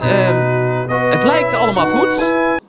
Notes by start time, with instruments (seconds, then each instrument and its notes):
0.00 tuba B2, trombone D#4, horn F#4, trumpet B4
0.88 tuba B3, trombone F#4, horn B4, trumpet D#5
1.29 tuba C#4, trombone E4, trumpet E5
1.53 horn A#4
1.74 tuba D#4, trombone F#4, horn B4, trumpet F#5
2.18 tuba E4, trombone E4, trumpet G#5